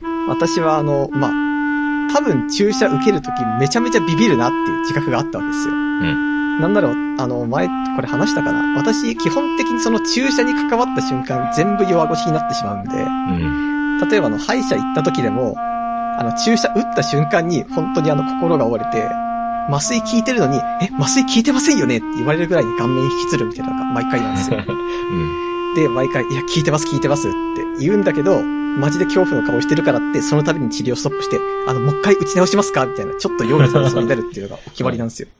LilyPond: \new Staff \with { instrumentName = "clarinet" } { \time 4/4 \tempo 4 = 56 e'4 d'4. c'8 b8 e'8~ | e'4 d'2 c'8 d'8~ | d'8 e'4 d'8 c'8 ais4. | c'8 d'4 c'4 ais4.~ |
ais8 c'4 ais4 a8 ais8 c'8 | d'8 dis'8 f'4 c'4 f'4~ | f'4 e'4 d'2~ | d'4 g'2 f'4 | }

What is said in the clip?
私はあの、まあ、多分注射受けるときめちゃめちゃビビるなっていう自覚があったわけですよ。うん。なんだろう、あの、前、これ話したかな？私、基本的にその注射に関わった瞬間、全部弱腰になってしまうんで、うん。例えばあの、歯医者行った時でも、あの、注射打った瞬間に、本当にあの、心が折れて、麻酔効いてるのに、え、麻酔効いてませんよね？って言われるぐらいに顔面引きつるみたいなのが毎回なんですよ。うん。で、毎回、いや、効いてます、効いてますって言うんだけど、マジで恐怖の顔してるからって、その度に治療ストップして、あの、もう一回打ち直しますか？みたいな、ちょっと用意されそうになるっていうのがお決まりなんですよ。